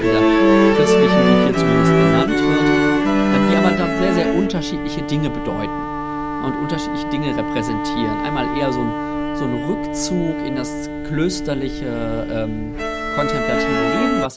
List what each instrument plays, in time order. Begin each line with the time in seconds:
0.00 cello A3, viola E4, violin A4 C#5
0.38 cello G3
0.74 cello F#3, viola A3, violin D5
1.15 viola B3
1.52 cello E3, viola C#4, violin G4 E5
2.26 cello D3, viola D4, violin F#4 F#5
3.03 cello G3, violin B4 E5
3.77 cello A3, viola C#4, violin A4
4.51 cello D3, viola D4, violin F#5
12.78 cello A3, violin E5
13.51 viola C#4